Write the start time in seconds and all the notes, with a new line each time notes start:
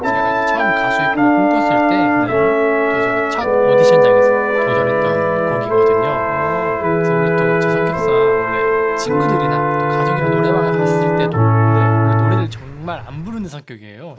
0.00 C#4 E4 A4 A5
0.58 G5
1.13 D4 F5
2.27 A3 C#4 E5
3.40 G#3 B3 D5
3.68 B4
4.56 E4
5.67 A3 A4 C5
6.79 E3 G#4 B4
7.92 A3 A4 C5
9.06 D3 F4 B4
10.20 E3 E4 G#4
10.76 D4
11.32 A2 C#4 E4 A4